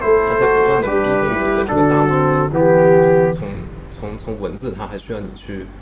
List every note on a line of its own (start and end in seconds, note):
0.00 0.86 A3
0.00 0.41 E4
0.00 0.85 A4
0.00 0.82 C5
0.41 0.82 F#4
0.82 1.70 G3
0.82 1.26 D4
0.82 1.67 G4
0.82 1.65 B4
1.26 1.68 E4
1.67 2.51 D3
1.67 2.08 D4
1.67 2.51 F#4
1.67 2.51 A4
2.08 2.49 C4
2.51 3.34 E3
2.51 3.35 B3
2.51 3.34 G4
2.51 3.37 G4